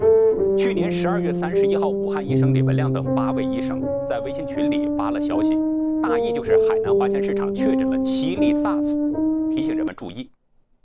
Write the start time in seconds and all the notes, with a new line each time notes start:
0.00 A3
0.37 G3
0.76 F3
1.51 G3
2.28 C3
3.04 C4
3.81 C#4
4.54 D4
5.33 D#4
6.06 A#3
6.46 A3
6.85 G3
7.57 C4
8.36 D4
9.13 D#4